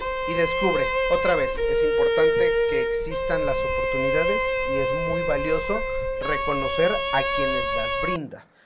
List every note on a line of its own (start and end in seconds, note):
0.00 1.56 C5
1.57 3.11 A#4
3.11 6.22 C5
6.23 8.16 C#5